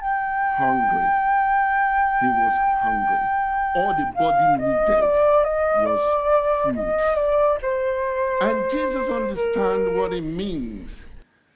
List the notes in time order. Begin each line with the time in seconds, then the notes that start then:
0.00 G5
4.14 F5
4.58 D#5
5.01 D5
5.43 D#5
5.85 D5
6.75 D#5
7.15 D5
7.62 C5
9.35 A#4